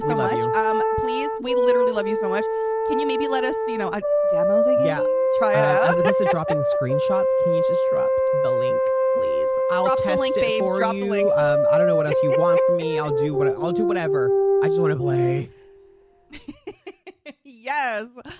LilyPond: \new Staff \with { instrumentName = "horn" } { \time 4/4 \tempo 4 = 124 a'2. b'4 | a'1~ | a'16 d''2 c''4.~ c''16~ | c''4~ c''16 d''4 c''4.~ c''16~ |
c''1~ | c''2. d''4~ | d''4 c''4. ais'8 a'8 g'8 | f'4 g'2 f'4 | }